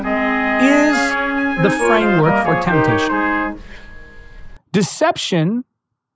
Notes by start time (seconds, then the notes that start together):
0.00 G#3 C4 G#4 D#5
0.92 C#4 F5
1.10 C#5
1.36 G#5
1.55 C4 D#4
1.78 A#3 F4 C#5
2.00 G#3 C5 F5
2.22 G3 A#3 A#4 D#5
2.44 F3 G#4 C#5
2.65 D#3 D#4 G4 C5
2.88 C#5
3.08 G#3 G#4 C5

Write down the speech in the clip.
is the framework for temptation. Deception